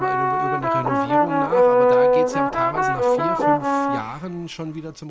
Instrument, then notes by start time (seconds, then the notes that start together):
trombone
0.00 F#4
0.62 E4
0.87 C#4
1.08 D4
1.28 C#4
1.50 B3
2.31 C#4
2.53 E4
2.76 F#4
2.97 B3
3.18 E4
3.41 D4
3.60 C#4